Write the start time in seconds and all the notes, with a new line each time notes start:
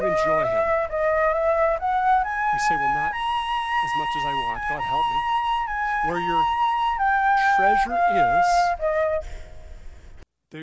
0.00 D#5
0.43 E5
0.89 D#5
1.33 E5
1.79 F#5
2.23 G#5
3.12 A#5
4.55 G#5
4.77 A#5
5.66 G#5
6.13 A#5
6.98 G5
7.88 F5
8.78 D#5